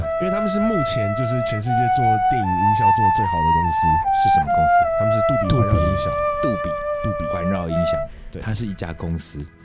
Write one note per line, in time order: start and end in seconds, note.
0.00 1.62 E5
1.62 2.42 F#5
2.42 3.23 A5
3.23 3.63 A#5
3.63 4.03 A5
4.04 4.44 G5
4.46 4.84 F5
4.84 5.43 E5
5.43 7.66 D5
7.68 8.08 E5